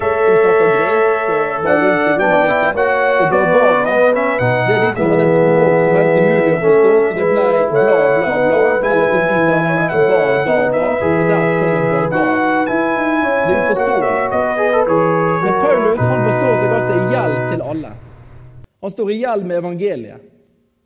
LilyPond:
<<
  \new Staff \with { instrumentName = "trumpet" } { \time 4/4 \tempo 4 = 109 e''2. fis''4 | g''4 fis''4 d''4 dis''8 e''8 | fis''4 e''2.~ | e''2 fis''2 |
gis''2 fis''4. e''8~ | e''2 fis''4 gis''4~ | gis''4 fis''8 e''8 dis''4 cis''4~ | cis''4 b'2. | }
  \new Staff \with { instrumentName = "horn" } { \time 4/4 cis''2. d''4~ | d''4 cis''4 b'2~ | b'8 a'8 gis'2. | a'4 b'4 cis''4 b'4~ |
b'4. cis''16 dis''16 cis''4 b'4~ | b'1 | cis''2~ cis''16 b'4.~ b'16 | ais'4 fis'2. | }
  \new Staff \with { instrumentName = "trombone" } { \time 4/4 a'1 | d'8 e'8 fis'2 b8 cis'8 | dis'4 b2. | cis'4 e'2 dis'4 |
e'2. dis'4 | gis'2 fis'4 e'4~ | e'4 fis'4. gis'16 a'16 gis'4 | fis'8 e'8 dis'2. | }
  \new Staff \with { instrumentName = "tuba" } { \time 4/4 a2. d'4 | b4 ais4 b2 | b,4 e2. | a4 gis4 a4 b8 a8 |
gis8 fis8 e4 a4 b4 | e2 dis'4 e'8 dis'8 | cis'8 b8 ais4 b4 e4 | fis4 b,2. | }
>>